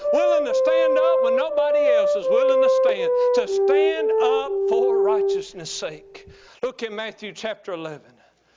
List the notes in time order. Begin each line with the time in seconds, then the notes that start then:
0.00 D5
0.47 C5
1.48 D5
2.21 C5
2.96 B4
3.45 G4
3.95 A4
4.46 G4